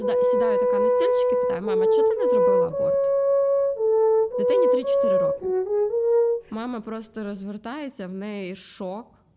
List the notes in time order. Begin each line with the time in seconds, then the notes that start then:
0.00 B4
1.63 A4
2.15 B4
2.70 C#5
3.76 A4
4.30 B4
4.81 C#5
5.41 F#4
5.65 G#4
5.89 A#4